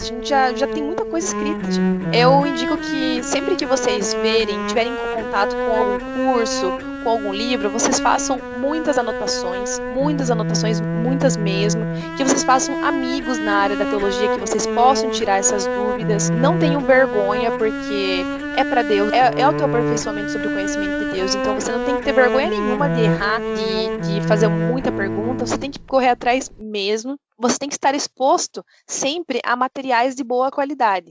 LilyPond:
\new Staff \with { instrumentName = "cello" } { \time 4/4 \tempo 4 = 75 a4. gis8 fis8 e8 e'8 dis'8 | cis'8 b8 a8 gis8 ais8 b4 c'8~ | c'8 cis'2 b4.~ | b8 e2~ e8 e'4~ |
e'8 dis'8 cis'8 b8 a4 b4 | e4 b4 cis'4 d'4 | d4 d'4. c'8 b8 a8 | gis8 e8 a4 e4 a,4 | }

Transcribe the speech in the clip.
A gente já, já tem muita coisa escrita, gente. Eu indico que sempre que vocês verem, tiverem contato com algum curso, com algum livro, vocês façam muitas anotações, muitas anotações, muitas mesmo, que vocês façam amigos na área da teologia, que vocês possam tirar essas dúvidas. Não tenham vergonha, porque é para Deus, é, é, o teu aperfeiçoamento sobre o conhecimento de Deus, então você não tem que ter vergonha nenhuma de errar, de, de fazer muita pergunta, você tem que correr atrás mesmo você tem que estar exposto sempre a materiais de boa qualidade,